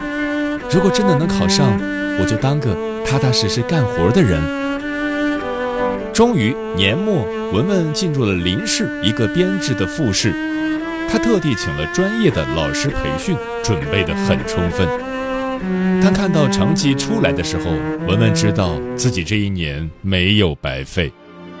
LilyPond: \new Staff \with { instrumentName = "cello" } { \time 4/4 \tempo 4 = 100 d'4 b4 g4 d'4 | a2 b4 cis'4 | d'4 b4 a2~ | a2 d'2~ |
d'4 dis'4 e'4 f'4~ | f'8 e'8 d'8 c'8 ais4 a8 g8 | a8 b8 c'4 fis4 g4 | cis4 dis4 e4 b,4 | }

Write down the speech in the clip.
如果真的能考上，我就当个踏踏实实干活的人。终于年末，文文进入了林市一个编制的复试，他特地请了专业的老师培训，准备的很充分。当看到成绩出来的时候，文文知道自己这一年没有白费。